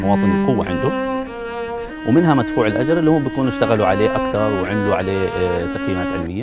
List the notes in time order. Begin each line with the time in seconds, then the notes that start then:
0.01 G3
0.66 C4
1.26 A#3
1.88 D#4
3.43 C#4
3.76 C4
4.35 C#4
4.68 B3
5.00 A#3
5.60 C#4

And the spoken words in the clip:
مواطن القوة عنده. ومنها مدفوع الأجر اللي هم بيكونوا اشتغلوا عليه أكثر وعملوا عليه آه، تقييمات علمية.